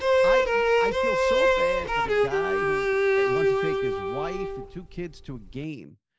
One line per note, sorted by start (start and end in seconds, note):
0.00 0.45 C5
0.45 0.91 A#4
0.91 1.84 C5
1.87 2.08 A#4
2.08 2.30 G#4
2.30 4.63 G4